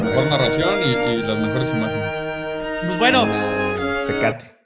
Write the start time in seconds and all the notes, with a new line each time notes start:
0.00 D#3 D#4 A#4 F#5
0.59 A#3 F5
0.89 D4
1.16 D#3 D#4 G5
2.60 D#4 A#5
3.18 C4 G#4 G#5
3.77 C#4 F5
4.05 D#4 F#5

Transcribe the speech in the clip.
mejor narración y, las mejores imágenes. Pues bueno. Una tecate,